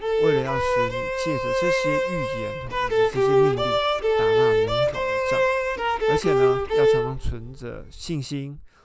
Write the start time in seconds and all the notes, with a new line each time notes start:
0.00 A4
0.46 B4
0.90 C5
2.70 B4
2.90 A4
3.15 G4
3.57 D5
4.02 A4
4.67 D5
4.94 C5
5.77 A#4
5.99 A4
6.22 G4
6.68 A4